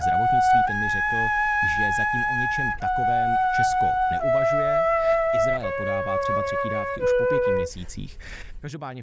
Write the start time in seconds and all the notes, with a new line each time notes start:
0.00 F#5
0.66 G#5
2.80 F#5
4.19 E5
5.61 C#5
6.99 B4